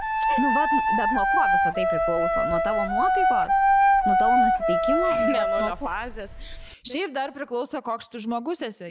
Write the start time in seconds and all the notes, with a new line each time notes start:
0.00 A5
1.14 G5
1.73 E5
2.88 F#5
3.47 G5
4.01 F#5
4.59 E5